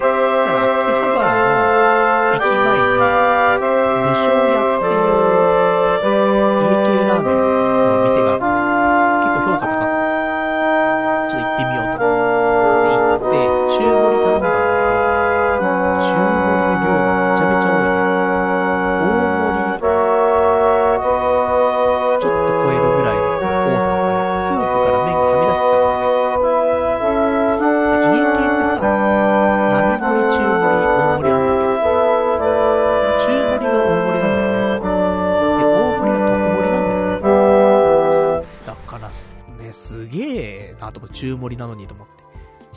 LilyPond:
<<
  \new Staff \with { instrumentName = "clarinet" } { \time 4/4 \tempo 4 = 50 e''4 f''4 g''8 f''8 e''4 | d''2 dis''4 f''4 | g''2 f''4 dis''4 | f''4 fis''2.~ |
fis''8 e''4 dis''4 cis''4.~ | cis''8 dis''4. e''4 fis''4 | g''4 fis''4 e''4 d''4 | c''4 d''4 b'4 e''4 | }
  \new Staff \with { instrumentName = "saxophone" } { \time 4/4 c''2 d''4 c''4~ | c''4 b'4 c''4 ais'4~ | ais'2~ ais'8 gis'8 fis'4 | b'2 ais'2~ |
ais'8 cis''4 b'2 ais'8~ | ais'8 b'2 a'4. | b'4 a'4 g'8 a'8 b'4 | a'2. g'4 | }
  \new Staff \with { instrumentName = "trombone" } { \time 4/4 g'4 a'4 g'2 | a'4 g'2 f'4 | dis'2 d'4 dis'4 | gis'4 cis'2.~ |
cis'8 fis'2 gis'4 fis'8~ | fis'2 e'4 d'8 cis'8 | d'4 c'8 d'8 e'2~ | e'4 d'2 b4 | }
  \new Staff \with { instrumentName = "bassoon" } { \time 4/4 c'4 a4 b4 c'4 | f4 g4 c'4 d'4 | dis'2 ais4 b8 ais8 | gis4 fis2.~ |
fis8 ais4 b4 e4 fis8~ | fis8 b2 cis'8 d'4 | g4 a8 b8 c'8 b8 a8 gis8 | a8 g8 fis8 d8 g8 fis8 g8 e8 | }
>>